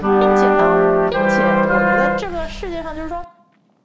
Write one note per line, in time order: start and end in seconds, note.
0.00 0.56 G3
0.00 0.56 B3
0.00 1.12 D4
0.00 1.13 G4
0.56 1.12 F3
0.56 1.11 A3
1.12 2.23 E3
1.12 2.24 G3
1.12 1.67 G4
1.12 2.24 C5
1.67 2.22 F4